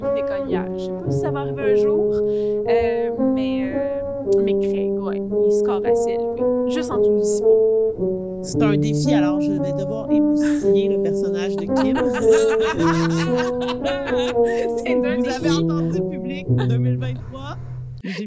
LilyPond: \new Staff \with { instrumentName = "tuba" } { \time 4/4 \tempo 4 = 113 cis'4 fis4 cis4 gis4~ | gis4 ais4 c'4 cis'4 | g2 gis4 ais4 | b4 gis4 a4 fis4 |
d4 d'4 cis'4 d'4 | g2 c'8 b8 a4 | e4 b4 cis'8 b8 ais4 | b4 e4 fis4 b,4 | }